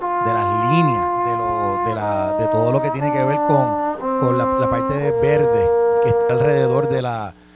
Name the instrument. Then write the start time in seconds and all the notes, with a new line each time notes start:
trombone
0.00 F4
2.00 D#4
2.98 D4
4.00 C4
5.02 A#3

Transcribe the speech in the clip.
de las líneas, de, lo, de, la, de todo lo que tiene que ver con, con la, parte de verde que está alrededor de, la,